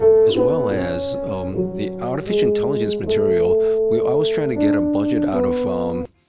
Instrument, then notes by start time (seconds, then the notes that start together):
tuba
0.00 A3
0.36 B3
0.76 C#4
1.56 F#3
2.26 G#3
3.06 A3
4.55 D4
5.32 B3